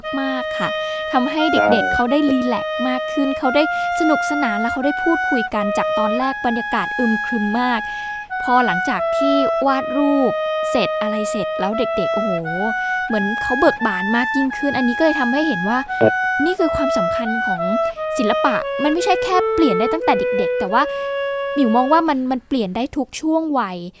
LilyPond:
\new Staff \with { instrumentName = "clarinet" } { \time 4/4 \tempo 4 = 87 dis''2 f''8 fis''8 dis''4~ | dis''4 f''2 fis''4 | dis''4 gis''2. | fis''4 e''4 dis''2~ |
dis''4 e''4 fis''4 gis''4 | a''4 gis''2 fis''4 | e''4 fis''8 e''8 dis''4 cis''8 b'8 | a'4 b'4 cis''2 | }